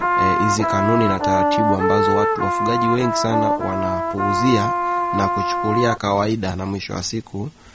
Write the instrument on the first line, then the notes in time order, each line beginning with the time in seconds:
trombone
0.00 F4
0.61 E4
1.19 D4
1.78 A4
2.38 F4
2.99 E4
3.29 D4
3.59 E4
4.17 F4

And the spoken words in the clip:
hizi e, kanuni na taratibu ambazo watu wafugaji wengi sana wanapuuzia na kuchukulia kawaida na mwisho wa siku